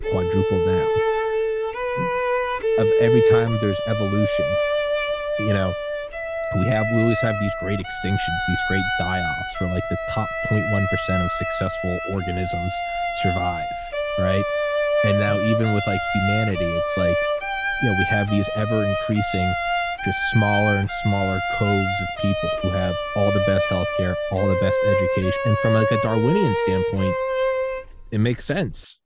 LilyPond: \new Staff \with { instrumentName = "violin" } { \time 4/4 \tempo 4 = 69 a'2 b'4 a'4 | d''2. e''4~ | e''4 fis''2 e''4~ | e''2 f''2 |
d''2 f''4 d''4 | g''4 dis''4 f''4 g''4 | f''4. dis''8 d''2 | c''4 cis''4 ais'4 c''4 | }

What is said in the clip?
quadruple down. Of every time there's evolution you know we have we always have these great extinctions these great die-offs where like the top 0.1% of successful organisms survive right and now mm-hmm. even with like humanity it's like you know we have these ever increasing just smaller and smaller coves of people who have all the best healthcare, all the best education. And from like a Darwinian standpoint, it makes sense.